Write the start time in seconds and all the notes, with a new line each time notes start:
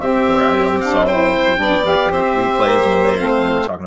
0.00 C4 G4 E5
0.80 D4 F5
1.06 E4 C5 G5
1.56 B3 D4
1.62 D5
1.83 G4 F5
2.10 C4 C5 E5
2.65 A#3
3.17 A3 C4 F5